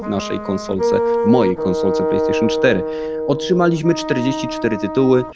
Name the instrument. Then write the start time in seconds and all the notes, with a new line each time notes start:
bassoon
0.00 G#3
0.78 A#3
1.55 D#3
3.81 D#4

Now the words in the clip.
w naszej konsolce, w mojej konsolce PlayStation 4. Otrzymaliśmy 44 tytuły,